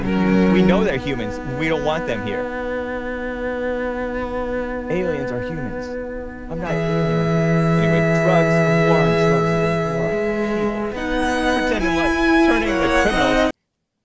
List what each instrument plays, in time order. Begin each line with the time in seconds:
0.00 cello F#3, viola C#4, violin A#4 F#5
0.86 cello B3, viola D#4, violin B4
6.65 cello E3, viola G#4, violin E5
10.11 cello G#3
10.92 cello B3, viola D#4, violin F#5
11.79 cello E4, viola E4, violin G#5
12.64 cello A#3, violin C#5 F#5
13.09 cello C4, viola D#4, violin D#5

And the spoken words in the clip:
are humans. We know they're humans. We don't want them here. Aliens are humans. I'm not alien, I'm human. Anyway, drugs, a war on drugs is a war on people. Pretending like turning the criminals